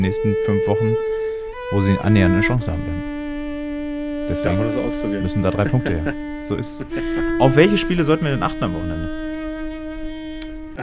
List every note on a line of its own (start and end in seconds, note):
0.01 1.52 A4
1.52 2.04 B4
2.04 2.55 E4
2.59 6.90 D4
6.90 7.92 E4
7.96 10.76 D#4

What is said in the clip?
nächsten fünf Wochen, wo sie annähernd eine Chance haben werden. Deswegen Davon ist auszugehen. müssen da drei Punkte her. so ist es. Auf welche Spiele sollten wir denn achten am Wochenende? Äh,